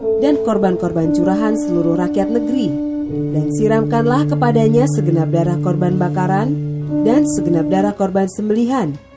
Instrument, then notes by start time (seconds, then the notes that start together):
tuba
0.00 A3
1.03 D4
3.09 D3
6.88 D4